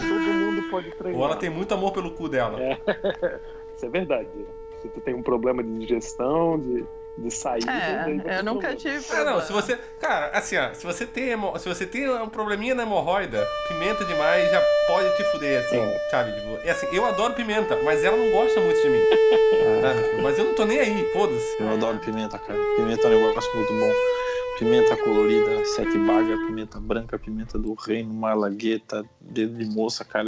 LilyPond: \new Staff \with { instrumentName = "violin" } { \time 4/4 \tempo 4 = 72 e'4 a'2.~ | a'1~ | a'1~ | a'1 |
d''1 | cis''4 a'2.~ | a'2. gis'8 a'8 | b'4. a'8 gis'4 e'4 | }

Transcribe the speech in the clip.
todo mundo pode treinar. Ou ela tem muito amor pelo cu dela. É. Isso é verdade. Se tu tem um problema de digestão, de, de vai É, eu nunca problema. tive Ah, problema. não, se você. Cara, assim, ó, se você tem, hemo- se você tem um probleminha na hemorroida, pimenta demais já pode te fuder, assim, É. sabe? Tipo, é assim, eu adoro pimenta, mas ela não gosta muito de mim. sabe? Tipo, mas eu não tô nem aí, foda-se. Eu É. adoro pimenta, cara. Pimenta é um negócio muito bom. Pimenta colorida, sete baga, pimenta branca, pimenta do reino, malagueta, dedo de moça, cara.